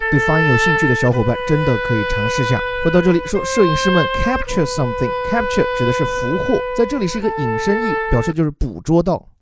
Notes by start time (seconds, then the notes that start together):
0.00 A4
1.12 B4
3.33 C5
4.46 B4
7.22 A4